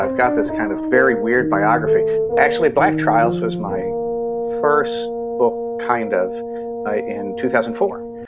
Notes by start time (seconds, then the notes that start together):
0.00 C4
0.24 D4
0.48 D#4
0.92 A#3
1.36 D#3
1.84 A3
2.29 A#3
2.75 D#3
3.21 F3
3.68 A#3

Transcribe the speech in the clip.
I've got this kind of very weird biography. Actually, Black Trials was my first book, kind of, uh, in 2004.